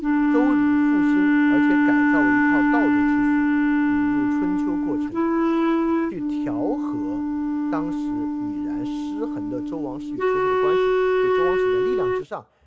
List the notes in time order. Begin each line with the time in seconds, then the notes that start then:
0.00 D4
5.12 E4
6.12 D4
10.17 F#4